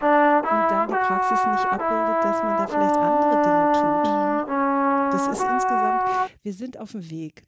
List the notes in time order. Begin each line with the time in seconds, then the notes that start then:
0.01 D4
0.43 E4
0.91 F#4
1.79 E4
2.69 D4
4.47 C#4
5.38 F#4